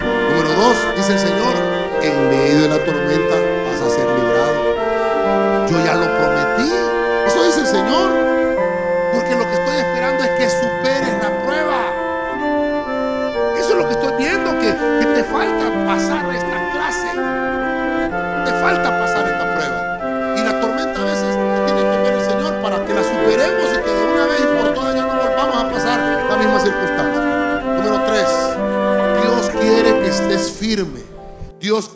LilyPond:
<<
  \new Staff \with { instrumentName = "clarinet" } { \time 4/4 \tempo 4 = 63 d''2 c''2 | d''4 e''4 f''4 g''4~ | g''4 a''2.~ | a''2 g''2~ |
g''4 a''4 g''4 f''4~ | f''4 e''4 d''2 | c''4 d''4 e''4 g''4~ | g''8 f''8 e''4 d''4 c''4 | }
  \new Staff \with { instrumentName = "violin" } { \time 4/4 ais'2. a'4 | ais'2 c''4 d''4 | c''1~ | c''4 d''2 c''4~ |
c''1~ | c''2 b'2 | a'4 g'2.~ | g'2~ g'8 f'8 e'4 | }
  \new Staff \with { instrumentName = "cello" } { \time 4/4 f'4 g'2 f'4~ | f'4 g'4 f'2 | e'4 f'2.~ | f'2. e'8 d'8 |
e'4 f'4. e'8 a'4~ | a'4 g'2. | e'8 f'8 e'8 d'8 c'4 d'8 c'8 | d'4 c'4 b4 c'8 e'8 | }
  \new Staff \with { instrumentName = "bassoon" } { \time 4/4 ais8 a8 g8 f8 dis4 f4 | ais4 a8 g8 a4 ais4 | c'4 f2. | f'8 e'8 d'8 c'8 ais4 c'8 ais8 |
a8 g8 f8 f'8 c'4 f4~ | f4 c'4 g2 | a4 b4 c'4 b4~ | b4 c'4 g4 a8 g8 | }
>>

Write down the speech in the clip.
Número dos, dice el Señor, en medio de la tormenta vas a ser librado. Yo ya lo prometí. Eso dice el Señor. Porque lo que estoy esperando es que superes la prueba. Eso es lo que estoy viendo, que, te falta pasar esta clase. Te falta pasar esta prueba. Y la tormenta a veces la tiene que enviar el Señor para que la superemos y que de una vez y por todas ya no volvamos a pasar la misma circunstancia. Número tres, Dios quiere que estés firme. Dios